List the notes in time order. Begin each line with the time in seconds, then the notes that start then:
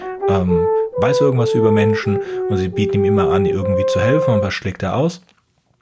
0.00 F#4
0.20 G4
0.47 A4
0.92 B4
1.35 A4
2.03 G4
2.24 F#4
2.71 G4
3.59 C5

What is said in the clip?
ähm, weiß irgendwas über Menschen und sie bieten ihm immer an, irgendwie zu helfen und was schlägt er aus?